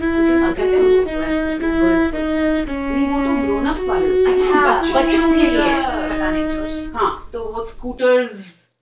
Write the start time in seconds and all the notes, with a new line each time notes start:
0.00 E4
0.56 F#4
1.06 D#4
1.60 E4
2.12 D#4
2.67 C#4
3.76 F#4
4.80 E4
5.86 D#4